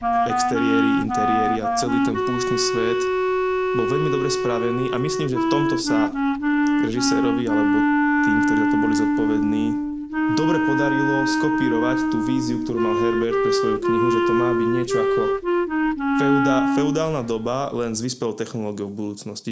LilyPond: \new Staff \with { instrumentName = "clarinet" } { \time 4/4 \tempo 4 = 113 ais8 b8 cis'4 b4 ais8 cis'8 | fis'1~ | fis'2 e'4 d'8 cis'8 | d'4 cis'4 d'2~ |
d'2. dis'4~ | dis'1 | f'4 g'4 f'2 | g'4 f'8 dis'8 cis'2 | }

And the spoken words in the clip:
exteriéry, interiéry a celý ten púštny svet bol veľmi dobre spravený a myslím, že v tomto sa režisérovi alebo tým, ktorí za to boli zodpovední, dobre podarilo skopírovať tú víziu, ktorú mal Herbert pre svoju knihu, že to má byť niečo ako feudá, feudálna doba len s vyspelou technológiou v budúcnosti.